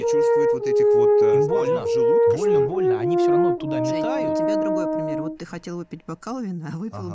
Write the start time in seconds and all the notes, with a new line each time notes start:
0.00 A#4
0.59 G#4
1.48 A#4
1.63 B4
1.81 A#4
2.38 G#4
2.72 F#4
2.98 F4
3.57 D#4